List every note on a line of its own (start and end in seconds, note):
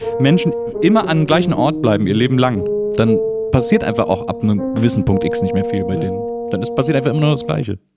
0.00 0.73 A#3
0.73 0.98 G#3
1.01 1.27 F#3
1.29 1.53 F3
1.53 2.02 D#3
2.02 2.53 C#3
2.54 3.04 G#3
3.04 3.55 A3
3.55 4.56 A#3
4.57 5.08 C4
5.10 7.63 A#3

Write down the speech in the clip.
Menschen immer an dem gleichen Ort bleiben, ihr Leben lang, dann passiert einfach auch ab einem gewissen Punkt X nicht mehr viel bei denen. Dann ist passiert einfach immer nur das Gleiche.